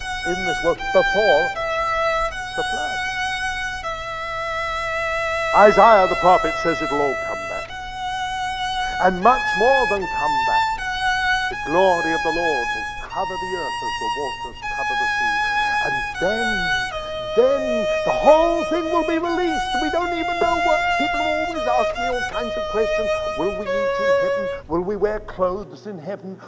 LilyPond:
\new Staff \with { instrumentName = "violin" } { \time 4/4 \tempo 4 = 78 fis''4 g''4 e''4 fis''4~ | fis''4 e''2.~ | e''2 fis''2 | gis''4 a''4 fis''4 gis''4~ |
gis''4 ais''2 gis''4~ | gis''4 fis''4 dis''2~ | dis''4 fis''4 f''2 | dis''8 f''16 fis''16 dis''4.~ dis''16 cis''4~ cis''16 | }